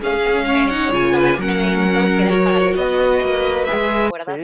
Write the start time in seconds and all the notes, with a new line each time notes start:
0.00 C#4 G#4 F5
0.46 C#5
0.69 D#4 F#5
0.91 C#3 F4 G#5
1.14 B4
1.38 F#3 C#4 A#4 F#5
2.28 F#4 C#5
2.76 B3 B4 D#5
3.21 A#3
3.64 G#4 E5
3.72 G#3